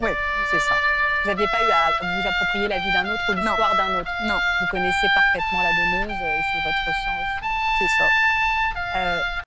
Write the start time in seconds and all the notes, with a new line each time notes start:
0.02 D5
1.36 E5
2.01 F5
2.71 G5
3.04 F5
3.35 E5
4.05 F5
4.74 G5
5.37 A5
6.08 G5
7.42 A5
8.75 F5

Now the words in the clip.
Oui, Mm. c'est ça. Vous n'aviez pas eu à vous approprier la vie d'un autre ou l'histoire d'un autre. Non, Vous connaissez parfaitement la donneuse euh, et c'est votre sang aussi. hein. c'est ça. Euh,